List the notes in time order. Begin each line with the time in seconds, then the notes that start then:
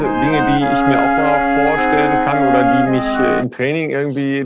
0.00 G#3 D#4 C5 G#5
0.30 F#5
0.58 C#3 C#4 G#4 F5
1.16 C#4
1.72 C4 D#4 F#5
2.29 C#4 F5
2.85 G#3 C4 D#5
3.13 F#4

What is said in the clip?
Dinge, die ich mir auch mal vorstellen kann oder die mich äh, im Training irgendwie